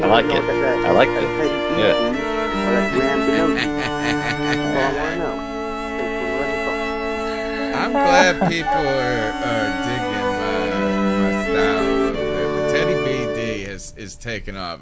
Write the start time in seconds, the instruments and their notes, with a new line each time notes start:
0.00 cello A#2, viola D4, violin F4 A#4
1.42 cello A#3, violin D5
2.13 cello A3, violin A#4 E5
2.53 cello G3
2.86 cello A3, viola C#4, violin A4
3.58 cello D3, viola D4, violin F#5
4.99 cello A3, viola C#4, violin E5
8.57 cello D4, viola D4, violin F#5
9.30 cello C#4
9.99 cello B3, violin B4
10.35 cello A3
10.70 cello G3, violin E5
11.43 cello A3, viola C#4, violin A4
11.78 violin G4
12.13 cello D3, viola A3, violin F#4 D5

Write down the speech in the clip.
I one like of y'all it. got that? I like that this. Teddy B Yeah. Or that Graham Gano That's all I want to know. Thanks for letting me call. I'm glad people are, are digging my my style a little bit. The Teddy BD has is taken off.